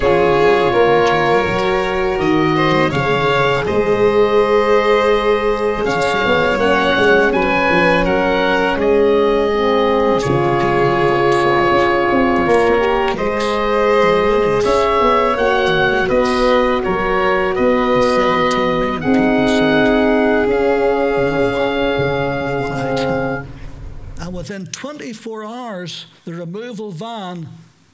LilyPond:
<<
  \new Staff \with { instrumentName = "oboe" } { \time 4/4 \tempo 4 = 82 cis''2. dis''4 | f''4 dis''2. | f''4 fis''4 gis''4 fis''4 | dis''2 cis''2~ |
cis''2 dis''2 | e''4 fis''4 dis''4 cis''4 | dis''2 fis''2 | f''1 | }
  \new Staff \with { instrumentName = "violin" } { \time 4/4 gis'4 ais'2~ ais'8 c''8 | cis''4 c''2. | cis''2 b'4 ais'4 | gis'1~ |
gis'4 ais'4 c''2 | cis''2 b'4 ais'4 | b'2 gis'2~ | gis'1 | }
  \new Staff \with { instrumentName = "horn" } { \time 4/4 f'2 fis'2 | gis'1~ | gis'4 cis'2.~ | cis'4 c'4 f'2~ |
f'4. g'8 gis'2~ | gis'4 fis'2.~ | fis'2 dis'2 | cis'2. c'4 | }
  \new Staff \with { instrumentName = "tuba" } { \time 4/4 cis'4 ais4 fis4 dis4 | cis4 gis2. | cis'8 b8 ais8 gis8 fis8 f8 fis4 | gis2 cis2 |
cis'8 c'8 ais4 gis2 | cis'8 b8 ais4 b4 fis4 | b2 c'2 | cis'2 cis2 | }
>>